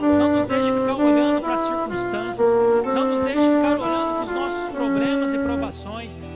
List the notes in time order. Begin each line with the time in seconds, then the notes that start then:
0.00 D4
0.48 C4
0.96 D4
1.42 E4
1.89 F4
2.37 A#3
2.84 C4
3.33 D4
3.80 E4
4.26 F4
4.72 C#4